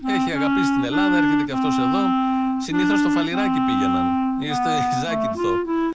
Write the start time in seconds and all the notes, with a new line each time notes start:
0.00 C4
0.31 C#4
0.88 D4
1.48 C4
2.69 D4
3.30 C4
4.46 B3
5.05 A3
5.35 F4
5.64 E4